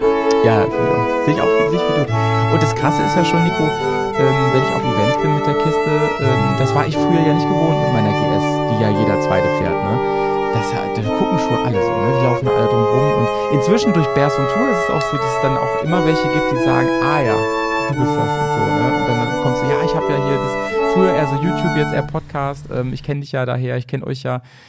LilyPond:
<<
  \new Staff \with { instrumentName = "violin" } { \time 4/4 \tempo 4 = 87 a'4 b'4 cis''8 d''8 e''4 | fis''2 e''4 d''8 e''8~ | e''2 d''2~ | d''4 c''4 ais'2 |
dis''4 cis''4 dis''2 | e''2. fis''4 | gis''4 a''4 fis''2~ | fis''4 e''2 fis''4 | }
  \new Staff \with { instrumentName = "saxophone" } { \time 4/4 e'2. a'4~ | a'1~ | a'8 ais'8 a'8 g'8 fis'2~ | fis'2 g'2 |
a'4 ais'4 c''2 | cis''2. b'4~ | b'4 cis''4 a'2 | b'2 a'2 | }
  \new Staff \with { instrumentName = "saxophone" } { \time 4/4 cis'4 b4 a8 b8 cis'4 | d'4 a8 b8 cis'4 d'4~ | d'4 cis'4 d'2~ | d'1 |
dis'4 f'4 gis'2~ | gis'2 a'4 fis'4 | e'2 d'2~ | d'2 cis'4 a4 | }
  \new Staff \with { instrumentName = "tuba" } { \time 4/4 a4 gis4 a4 a,4 | d8 e8 fis8 g8 a8 g8 fis8 g8 | a4 a,4 d2~ | d2 g2 |
c'4 ais4 gis2 | cis'2. dis'4 | e'4 a4 d4 d'8 cis'8 | b8 a8 g4 a4 d4 | }
>>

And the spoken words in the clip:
Ja, finde ich auch. Sehe ich auch wie, sehe ich wie du. Und das Krasse ist ja schon, Nico, ähm, wenn ich auf Events bin mit der Kiste, ähm, das war ich früher ja nicht gewohnt mit meiner GS, die ja jeder zweite fährt, ne? Das, hat- da gucken schon alle so, ne? Die laufen da alle drum rum. Und inzwischen durch Bears und Tour ist es auch so, dass es dann auch immer welche gibt, die sagen, ah ja, du bist das und so, ne? Und dann kommst du, ja, ich habe ja hier das, früher eher so YouTube, jetzt eher Podcast, ähm, ich kenne dich ja daher, ich kenne euch ja.